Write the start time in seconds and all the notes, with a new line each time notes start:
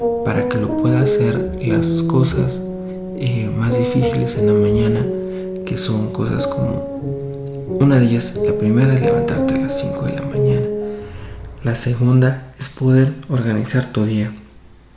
0.00 A#3
0.33 B3
0.68 D#4
0.99 G#3
1.35 F#3
1.65 E3
2.34 F#3
3.69 B3
4.00 A#3
4.35 G#3
5.01 F#3
6.35 C#4
7.00 C#3
7.67 F#3
8.35 G#3
9.01 A#3
9.35 C4
9.66 C#4
10.32 G#3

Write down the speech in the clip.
para que lo pueda hacer las cosas eh, más difíciles en la mañana, que son cosas como una de ellas, la primera es levantarte a las 5 de la mañana. La segunda es poder organizar tu día.